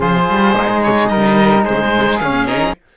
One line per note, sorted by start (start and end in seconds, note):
0.00 0.29 F3
0.00 0.55 F4
0.00 1.10 G#4
0.00 0.83 C5
0.29 0.56 G3
0.56 1.09 G#3
0.56 2.22 D#4
0.83 1.07 C#5
1.07 1.64 G3
1.07 1.63 A#4
1.07 1.62 D#5
1.63 2.19 G#3
1.63 2.74 G#4
1.63 2.19 C5
2.19 2.74 C#4
2.19 2.47 C#4
2.19 2.46 F5
2.47 2.74 D#4
2.47 2.74 A#5